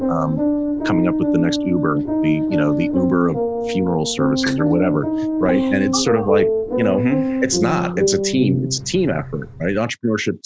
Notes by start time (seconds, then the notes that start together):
0.00 C4
0.37 D4
0.80 D#4
1.21 D4
2.07 D#4
2.50 D4
2.93 C4
3.34 A#3
4.17 C4
4.58 D4
5.02 D#4
5.46 C4
6.06 A#3
6.26 A3
6.70 B3
7.09 C4
7.52 F3
7.95 G3
8.34 C3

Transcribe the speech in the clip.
Um, coming up with the next Uber, the you know the Uber of funeral services or whatever, right? And it's sort of like you know Mhm. it's not. It's a team. It's a team effort, right? Entrepreneurship